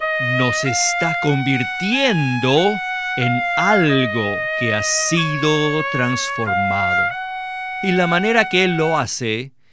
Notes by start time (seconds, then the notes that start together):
0.00 D#5
0.65 F5
1.28 F#5
1.92 G#5
2.57 F#5
3.21 F5
3.88 D#5
5.16 C#5
6.46 F5
7.10 F#5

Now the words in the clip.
nos está convirtiendo en algo que ha sido transformado. Y la manera que Él lo hace